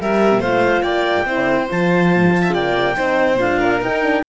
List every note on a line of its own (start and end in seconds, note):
0.00 0.39 G3
0.00 0.43 G4
0.00 0.39 A#4
0.00 0.42 E5
0.39 0.82 A3
0.39 1.26 F4
0.39 0.82 C5
0.39 0.82 F5
0.82 1.25 A#3
0.82 1.25 D5
0.82 1.67 G5
1.25 1.67 C4
1.25 1.68 E4
1.25 2.42 C5
1.68 2.54 F3
1.68 2.95 F4
1.68 2.54 A5
2.42 2.52 E5
2.53 2.96 A#3
2.53 2.96 D5
2.53 3.39 G5
2.95 3.40 C4
2.95 3.37 D#4
2.95 3.58 C5
3.38 3.81 D4
3.38 3.81 F4
3.38 3.82 F5
3.58 4.22 A#4
3.81 4.23 D#4
3.81 4.02 D#4
3.81 4.23 G5
4.02 4.23 D4